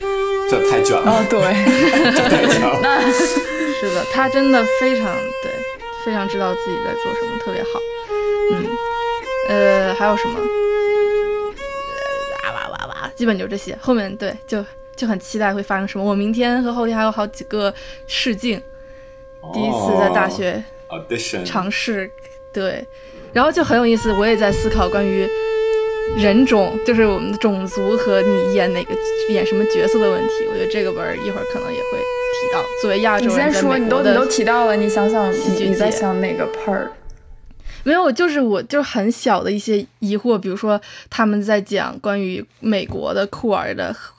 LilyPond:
\new Staff \with { instrumentName = "violin" } { \time 4/4 \tempo 4 = 52 g'4 c''4 b'4 c''4~ | c''4 ais'2 gis'8 ais'8 | c''8 ais'8 gis'4 cis''4 c''4~ | c''1~ |
c''1~ | c''8. ais'16 a'2. | b'4 a'2 b'4~ | b'4 a'2. | }